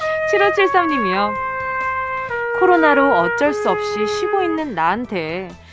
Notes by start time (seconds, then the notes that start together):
0.00 D#5
0.57 C#5
1.15 C5
2.29 A#4
3.46 G#4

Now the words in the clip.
7573님이요. 코로나로 어쩔 수 없이 쉬고 있는 나한테